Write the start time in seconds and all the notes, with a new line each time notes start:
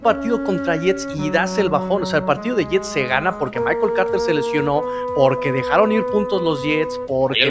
0.01 C#4
1.17 F#3
2.34 G#3
3.53 A#3
4.72 B3